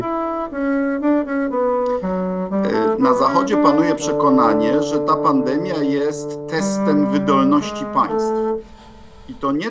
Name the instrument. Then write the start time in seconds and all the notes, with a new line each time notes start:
bassoon
0.00 E4
0.51 C#4
1.00 D4
1.25 C#4
1.49 B3
2.01 F#3
2.50 G3
2.71 A3
3.00 B3
3.24 C#4
3.50 D4
3.98 D3
6.57 G3
7.59 G#3
8.07 A3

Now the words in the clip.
Okay. Na Zachodzie panuje przekonanie, że ta pandemia jest testem wydolności państw. I to nie